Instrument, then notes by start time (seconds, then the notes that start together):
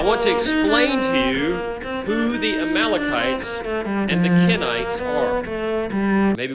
cello
0.01 A#3
0.45 D#4
0.67 D4
0.88 C4
1.36 A#3
1.83 C4
2.07 D4
2.30 D#4
2.97 D4
3.18 C4
3.42 A#3
3.64 A3
3.85 G3
4.10 F3
4.55 A#3
4.98 B3
5.45 A3
5.91 G3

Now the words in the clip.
want to explain to you who the Amalekites and the Kenites are. Maybe